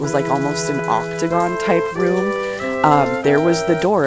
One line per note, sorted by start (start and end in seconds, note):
0.00 1.29 E3
0.00 1.94 E4
0.00 1.29 G#4
0.00 1.31 B4
1.30 1.94 A3
1.30 1.94 A4
1.30 1.95 C5
1.94 2.60 G3
1.94 2.91 G4
1.94 2.59 B4
1.94 2.59 D5
2.59 3.40 C4
2.59 3.22 C5
2.59 2.90 E5
2.90 3.23 A4
2.90 3.23 F5
3.22 3.85 A#4
3.22 3.85 E5
3.22 3.85 G5
3.40 3.85 C#4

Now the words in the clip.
was like almost an octagon type room um, there was the door.